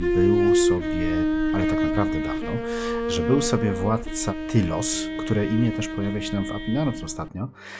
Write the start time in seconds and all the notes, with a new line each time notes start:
0.00 F4
0.80 D#4
2.41 A#3
4.05 D#4